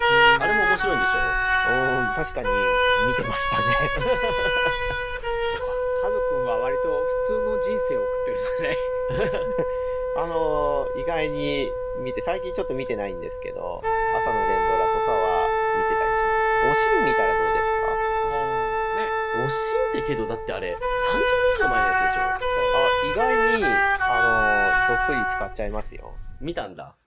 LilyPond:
\new Staff \with { instrumentName = "oboe" } { \time 4/4 \tempo 4 = 75 ais'8 gis'8 fis'2 b'4 | cis''4 b'4. ais'8 b'4~ | b'1~ | b'1~ |
b'4~ b'16 a'2~ a'8.~ | a'1~ | a'2 b'4 fis'4 | b'4 a'8 g'8 fis'2 | }